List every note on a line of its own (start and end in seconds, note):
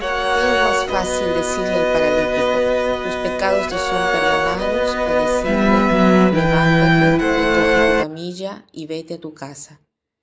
0.00 0.88 A#3
0.00 5.44 F#4
0.00 0.87 C#5
0.00 0.87 F#5
0.87 3.72 B3
0.87 3.70 B4
0.87 3.48 D#5
3.49 3.70 E5
3.70 4.58 A#3
3.70 4.57 C#5
3.70 4.57 F#5
4.58 5.45 B3
4.58 7.20 B4
4.58 5.44 D#5
5.44 5.89 G3
5.44 6.32 B3
5.44 6.31 E5
5.90 6.32 F#3
6.32 7.19 E3
6.32 8.03 E4
6.32 7.18 G5
7.18 8.03 A3
7.18 8.03 C5
7.18 8.03 F#5